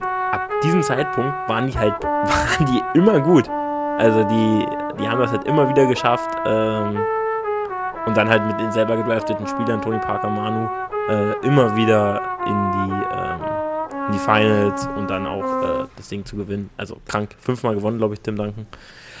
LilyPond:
\new Staff \with { instrumentName = "trombone" } { \time 4/4 \tempo 4 = 121 fis'4 gis'4 fis'4. e'8 | d'4 fis'4 e'4 d'4~ | d'2 cis'4 d'4 | e'2 a'4 gis'8 fis'8 |
e'2~ e'8 dis'8 cis'4 | fis'2 gis'4 fis'4~ | fis'4 f'4 fis'4 dis'4 | cis'2. c'4 | }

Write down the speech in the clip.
ab diesem Zeitpunkt waren die halt, waren die immer gut. Also die, die haben das halt immer wieder geschafft. Ähm, und dann halt mit den selber gedrafteten Spielern, Tony Parker, Manu, äh, immer wieder in die, ähm, in die Finals und dann auch äh, das Ding zu gewinnen. Also krank, fünfmal gewonnen, glaube ich, Tim Duncan.